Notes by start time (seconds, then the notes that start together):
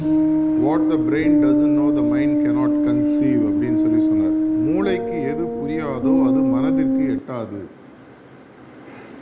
0.00 D#4
1.23 D4
3.62 D#4
4.82 A#3
6.01 C4